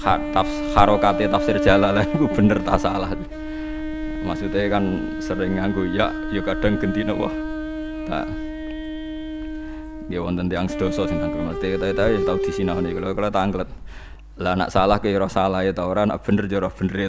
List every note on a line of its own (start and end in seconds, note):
0.00 3.29 D4
3.29 10.66 D#4
10.66 11.48 D4
11.51 13.15 G4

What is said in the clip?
harokate tafsir jalalan itu bener tak salah. Maksudnya kan sering nganggo ya, ya kadang genti napa tak Ya wonten tiyang sedasa sing tangkel mesti kita ya tau disinahne kalau kalau tanglet. Lah nak salah ke ora salah ya ta ora, nak bener ya ora bener ya